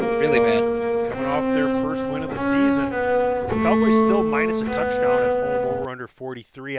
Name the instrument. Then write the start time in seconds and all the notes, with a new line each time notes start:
double bass
0.00 A#3
1.12 C4
2.35 C#4
2.90 B3
3.50 A3
4.67 B3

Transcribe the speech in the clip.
Really Um, bad. coming off their first win of the season. Cowboys still minus a touchdown at home over under 43.